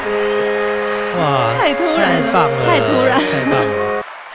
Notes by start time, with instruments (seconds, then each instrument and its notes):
0.00 tuba G#3, trombone G#4, horn C5, trumpet D#5
1.17 tuba C#4, horn C#5, trumpet F5
2.03 tuba C4
2.32 tuba A#3, trombone A#4
2.60 tuba G#3
2.88 tuba F#3, trumpet D#5
3.45 tuba G#3, trombone G#4, horn C5
3.76 trombone F#4